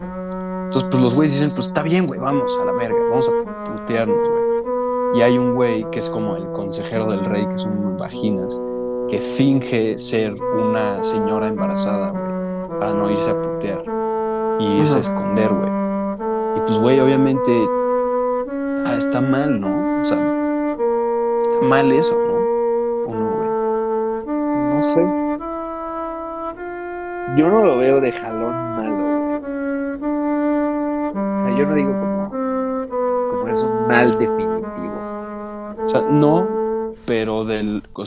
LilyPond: \new Staff \with { instrumentName = "bassoon" } { \time 4/4 \tempo 4 = 52 fis2 b8 ais8 gis8 ais8 | b4 e4 fis4 b,4~ | b,4 b8 a8 g8 fis8 e4 | a4 g4 a4 b4 |
cis'4 d'4 ais2 | a4 d'4 e'4 f'4~ | f'8 e'8 d'8 cis'8 d'4 g4 | c'8 b8 a4 gis4 a4 | }